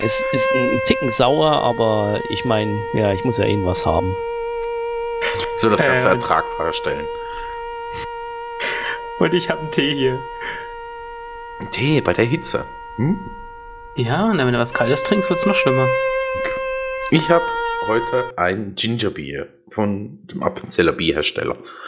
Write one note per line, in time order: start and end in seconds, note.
0.00 1.20 C5
1.24 14.72 A#4
14.72 17.12 C5
17.12 18.31 A#4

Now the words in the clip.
Es ist ein Ticken sauer, aber ich meine, ja, ich muss ja irgendwas haben. So das Ganze Äh, ertragbar stellen. Und ich habe einen Tee hier. Tee bei der Hitze. Hm? Ja, und wenn du was Kaltes trinkst, wird's noch schlimmer. Ich habe heute ein Gingerbier von dem Appenzeller Bierhersteller.